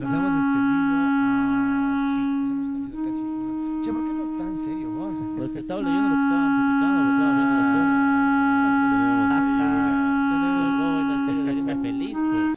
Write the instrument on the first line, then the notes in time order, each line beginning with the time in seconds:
clarinet
0.00 C#4
2.89 D#4
5.79 C#4
12.10 D#4